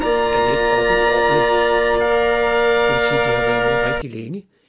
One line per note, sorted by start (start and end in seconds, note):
0.00 4.02 A#3
0.00 2.02 F4
0.00 4.01 D5
0.00 2.00 A#5
2.00 4.02 A#4
2.00 4.00 F5